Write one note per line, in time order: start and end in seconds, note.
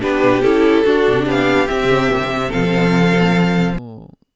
0.00 0.41 B3
0.00 0.42 D4
0.00 0.84 G4
0.00 0.42 B4
0.41 0.83 C#4
0.41 0.85 E4
0.41 1.26 A4
0.84 1.67 D4
0.84 1.26 D4
0.84 1.25 F#4
1.25 1.68 B3
1.25 2.48 G4
1.25 1.67 F5
1.67 3.76 C4
1.67 2.11 C4
1.67 2.51 E5
2.11 2.53 C3
2.48 3.78 F3
2.48 3.74 A4
2.48 3.77 F5